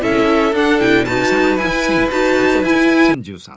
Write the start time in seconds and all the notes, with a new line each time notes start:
0.00 C#4 E4 A4 E5
0.52 D4 F#5
0.79 E4 G5
1.04 D#4 F#4 B4 A5
1.57 E4 G#5
2.10 D#4 F#4 A5
2.63 E4 G#5